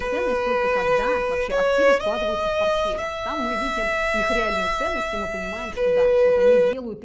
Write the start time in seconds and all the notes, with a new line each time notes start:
0.00 B4
1.50 C#5
2.00 D#5
2.98 E5
5.76 B4